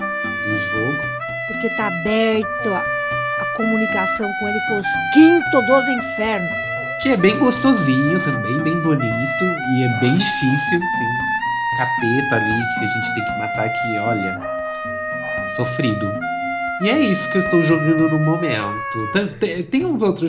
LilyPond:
\new Staff \with { instrumentName = "trumpet" } { \time 4/4 \tempo 4 = 100 d''2 e''2 | d''2 e''4 fis''4 | g''4 fis''4 e''2 | d''2. e''4 |
fis''4 gis''4 a''4 ais''4 | gis''4 fis''4 f''2 | dis''2. f''4 | dis''2. cis''4 | }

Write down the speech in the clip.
do jogo. Porque tá aberto a, a comunicação com ele com os quinto dos infernos que é bem gostosinho também, bem bonito e é bem difícil. Tem uns capeta ali que a gente tem que matar que, olha, sofrido. E é isso que eu estou jogando no momento. Tem uns outros